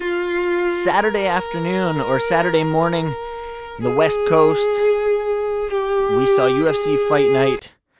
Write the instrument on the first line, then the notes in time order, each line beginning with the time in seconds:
violin
0.00 F4
0.96 A#4
3.81 G#4
5.71 G4
6.67 G#4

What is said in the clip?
Saturday afternoon or Saturday morning in the West Coast, we saw UFC Fight Night,